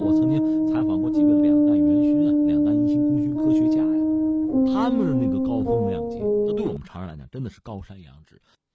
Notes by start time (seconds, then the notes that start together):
0.00 D#4
1.13 D4
3.35 D#4
4.52 C4
5.65 A#3
6.19 G#3